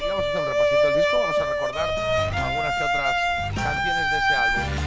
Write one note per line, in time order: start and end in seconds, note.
0.00 1.72 D5
1.72 2.30 D#5
2.32 3.50 F5
3.56 4.68 G5